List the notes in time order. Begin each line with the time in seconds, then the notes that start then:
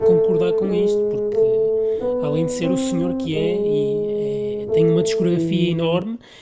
0.00 A3
0.67 G#3
1.32 A3
2.00 B3
2.62 C4
3.34 G#3
4.68 A3
5.32 E3